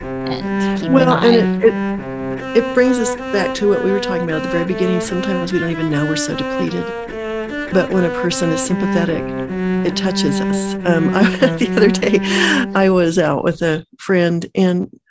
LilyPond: \new Staff \with { instrumentName = "cello" } { \time 4/4 \tempo 4 = 150 c4 g4 e4 fis4 | g4 c4 c'4 b4 | c'4 b4.~ b16 c'4 a16~ | a8. c'4 f'8 e'8 d'4 c'16~ |
c'8. ais4 a4 d'8 c'8 b16~ | b8. c'4 g4 c4 fis16~ | fis8. g2~ g16 fis4~ | fis8 e8 fis4 g2 | }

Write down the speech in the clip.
and keep well, and it, it, it brings us back to what we were talking about at the very beginning. Sometimes we don't even know we're so depleted. But when a person is sympathetic, it touches us. Um, I, the other day, I was out with a friend and